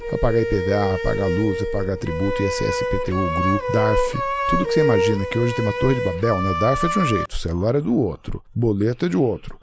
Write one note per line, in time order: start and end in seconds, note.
0.00 2.05 A#4
2.05 3.08 B4
3.11 3.59 C#5
3.59 4.11 B4
4.12 4.64 C#5
4.64 5.16 A#4
5.16 6.19 B4
6.22 7.26 D5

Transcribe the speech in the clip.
Vai pagar IPVA, pagar luz, vai pagar tributo, ISS, IPTU, GRU, DARF. Tudo que você imagina que hoje tem uma torre de Babel, né? DARF é de um jeito, celular é do outro, boleto é de outro.